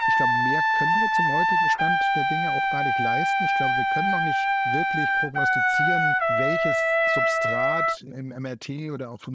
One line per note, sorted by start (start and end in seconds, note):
0.00 1.76 A5
1.78 5.31 G5
5.34 6.20 F#5
6.20 7.97 E5